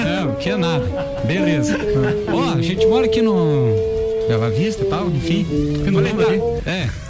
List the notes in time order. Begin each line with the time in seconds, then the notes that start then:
0.01 D4
0.25 C#4
0.44 B3
0.89 C#4
1.36 D4
1.80 G#3
2.27 E3
2.76 A3
4.77 G3
4.99 F3
5.21 E3
5.48 D3
5.91 G3
6.15 A3
6.37 A#3